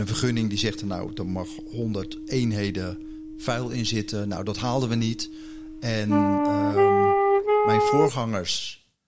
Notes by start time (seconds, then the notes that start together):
0.00 D#4
6.06 D4
6.73 G4
7.43 G#4